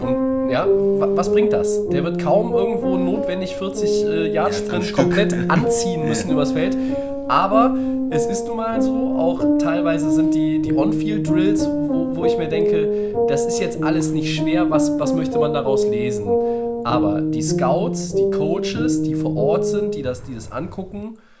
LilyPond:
\new Staff \with { instrumentName = "tuba" } { \time 4/4 \tempo 4 = 96 c'4 g4 gis4 f4 | ais8 c'8 cis'4 gis2 | f4 ais4 c'4 cis'4 | c'4 ais4 c'4 d'4 |
dis'4 dis4 dis'8 d'8 c'8 ais8 | gis4 ais4 dis4 dis'8 d'8 | c'8 ais8 gis4 ais4 dis4 | f4 g4 dis4 gis4 | }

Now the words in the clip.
Um, ja, was bringt das? Der wird kaum irgendwo notwendig 40 äh, Yard Sprint ja, komplett anziehen müssen ja. übers Feld. Aber es ist nun mal so, auch teilweise sind die, die On-Field-Drills, wo, wo ich mir denke, das ist jetzt alles nicht schwer, was, was möchte man daraus lesen? Aber die Scouts, die Coaches, die vor Ort sind, die das, die das angucken,